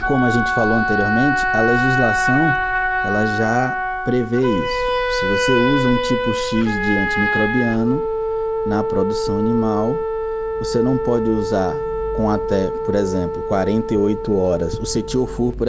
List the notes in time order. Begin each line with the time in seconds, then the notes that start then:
0.00 F#4
4.42 B4
6.65 G#4
7.76 A4